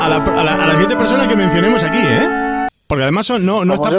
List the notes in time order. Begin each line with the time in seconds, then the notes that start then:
0.00 A2 C#4 E4 A4
0.45 F#3 D4 A4 D5
0.89 G3 B4 E5
1.36 A3 A4
1.81 C#4
2.27 F#5